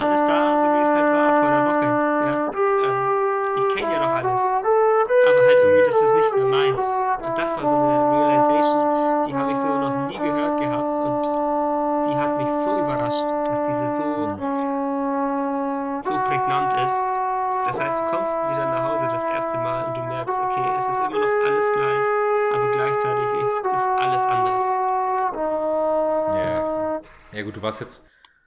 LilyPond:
\new Staff \with { instrumentName = "trombone" } { \time 4/4 \tempo 4 = 71 d'2. g'4~ | g'8 e'8 fis'8 a'8 b'4 a'8 g'8 | fis'8 e'8 d'2 cis'4 | d'1~ |
d'4 cis'2 fis'4~ | fis'4 e'2. | fis'4 gis'2. | fis'2 dis'2 | }